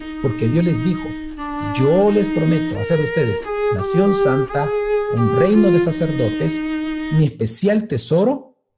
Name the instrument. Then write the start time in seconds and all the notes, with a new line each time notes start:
viola
0.00 D#4
1.37 D4
2.07 D#4
2.74 A#4
3.44 G#4
3.78 G4
4.48 G#4
5.16 G4
5.54 F4
5.87 D#4